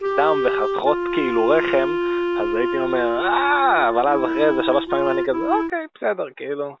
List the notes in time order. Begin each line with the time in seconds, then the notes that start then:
0.00 G4
0.83 F4
4.06 E4
4.86 F4
5.30 E4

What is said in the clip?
דם וחתכות כאילו רחם, אז הייתי אומר, אה, אבל אז אחרי איזה שלוש פעמים אני כזה, אוקיי, בסדר, כאילו,